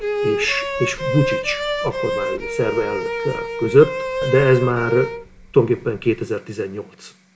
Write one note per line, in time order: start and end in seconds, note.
0.00 0.47 G#4
0.47 0.94 C#5
0.98 1.43 C5
1.43 1.91 D5
1.91 2.38 C5
2.39 3.78 A#4
3.78 4.73 C5
4.76 5.23 A#4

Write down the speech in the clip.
és, és Vucic, akkor már ugye szerb elnök között, de ez már tulajdonképpen 2018.